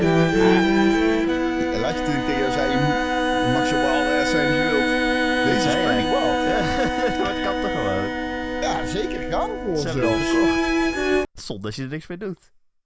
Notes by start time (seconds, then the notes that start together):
0.00 E3 E4 G4 G5
0.32 F#3 A4
0.62 G3 B4
0.93 A3
1.26 B3 F#5
1.89 D#4
9.99 E4 G#5
10.94 D4 F#4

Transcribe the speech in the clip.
Ah, luister toen ik tegen jou zei, je moet, het mag zo wild ass zijn als je wilt. Deze is pretty wild. maar het kan toch gewoon? Ja, zeker. Ga ervoor Ze hebben hem zelfs. gekocht. Zonder dat je er niks mee doet.